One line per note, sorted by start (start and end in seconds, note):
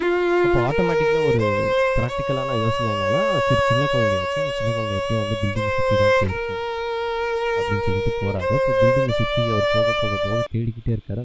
0.00 0.68 F4
0.68 1.38 A#4
1.38 2.08 C5
2.08 5.55 C#5
5.55 6.25 C5
6.28 8.37 A#4
8.39 9.08 C5
9.08 10.47 D5